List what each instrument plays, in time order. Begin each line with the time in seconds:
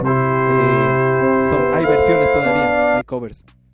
0.00 tuba C3, horn G4, trumpet C5
0.06 trombone E4
1.20 tuba C4
1.56 tuba B3
1.82 tuba A3, horn C5, trumpet F5
2.42 tuba B3, trombone D4, horn D5